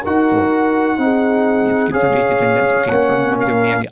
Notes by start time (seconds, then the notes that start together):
0.00 D#4 F#4 A#4 F#5
0.97 C4 D#4 G#4
1.91 C#4 G#4 C#5 F5
2.88 A#3 C#4 F#5
3.38 A#4 F5